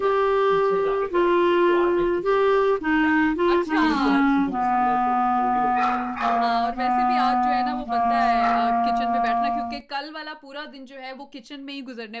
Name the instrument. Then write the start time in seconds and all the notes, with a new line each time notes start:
clarinet
0.00 G4
1.10 F4
2.22 G4
2.80 D#4
3.35 F4
3.66 D#4
3.94 C#4
4.50 B3
6.19 A#3
6.74 B3
7.85 A#3